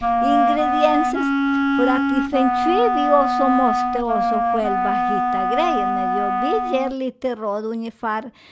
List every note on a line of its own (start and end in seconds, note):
0.01 0.56 A#3
0.56 1.13 B3
1.13 2.28 C#4
2.31 4.04 B3
4.04 4.61 A#3
4.61 6.92 B3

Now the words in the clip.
ingredienser. För att i feng shui vi också måste också själva hitta grejer. Men jag vi ger lite råd ungefär